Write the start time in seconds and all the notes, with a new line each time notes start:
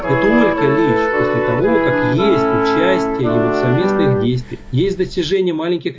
0.00 E3 E4 G#4 C#5
0.28 D5
0.53 A3 A4 C#5
0.85 B4
1.09 D3 F#4
1.62 E3 E4 G#4
1.88 D4
2.15 A2 C#4 E4 A4
3.21 D3 A3 D4 F#4
3.75 B2 G3 G4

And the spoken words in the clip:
И только лишь после того, как есть участие его в совместных действиях, есть достижение маленьких